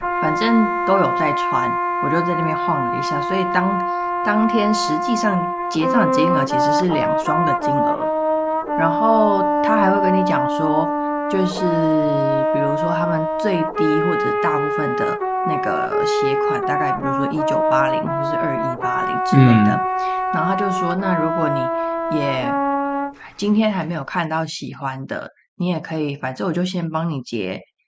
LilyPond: \new Staff \with { instrumentName = "trombone" } { \time 4/4 \tempo 4 = 83 f'1~ | f'1 | c'4 d'8 dis'8 f'8 d'8 dis'4 | d'1 |
dis'2. gis'4~ | gis'4 fis'4 gis'4 fis'8 cis'8 | dis'4 e'4 fis'2~ | fis'4 e'2 cis'4 | }